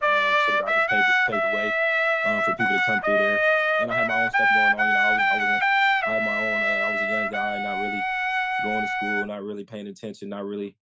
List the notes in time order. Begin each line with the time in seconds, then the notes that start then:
0.01 D5
0.66 E5
0.88 F#5
1.31 E5
2.58 F#5
3.02 D#5
3.89 E5
4.08 F#5
4.32 G5
4.77 F#5
5.18 G5
5.39 F#5
5.61 G5
6.02 E5
7.32 F#5